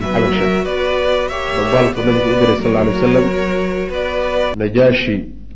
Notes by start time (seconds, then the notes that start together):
0.00 F#3 F#4 B4 E5
0.32 A#4
0.63 B3 B4 D5
1.27 A#3 G4 C#5 E5
1.92 B3 F#4 B4 D5
2.58 F#3 A#4 C#5
3.88 B3 B4 D5